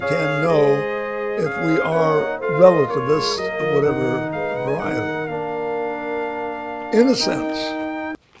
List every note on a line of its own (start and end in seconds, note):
0.00 0.48 C#4
0.00 1.91 G#4
0.00 0.46 C#5
0.00 0.48 F5
0.47 1.45 G#3
0.47 1.43 C5
0.47 1.44 D#5
1.44 1.92 C#4
1.44 1.67 C#5
1.44 1.91 F5
1.67 1.91 C5
1.91 2.40 A#3
1.91 2.15 C#4
1.91 2.38 C#5
1.91 2.39 F#5
2.18 2.41 D#4
2.38 2.86 A3
2.38 3.37 F4
2.38 2.85 C5
2.38 2.64 F5
2.64 2.88 D#5
2.86 3.10 A#3
2.86 4.30 A#4
2.86 3.37 C#5
3.12 3.35 G#3
3.35 3.59 F#3
3.35 3.84 A#3
3.35 3.83 D#5
3.59 3.83 F3
3.83 4.33 D#3
3.83 5.28 D#4
3.83 4.31 F#5
4.32 4.81 G#3
4.32 4.80 B4
4.32 4.55 F5
4.55 4.67 F#5
4.67 4.79 G#5
4.79 5.27 D#3
4.79 8.15 A#4
4.79 5.27 F#5
5.27 7.19 A#3
5.27 7.18 D4
5.27 7.19 F5
7.18 8.14 D#4
7.18 8.15 D#4
7.18 8.15 G5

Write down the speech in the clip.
can know if we are relativists of whatever variety. In a sense,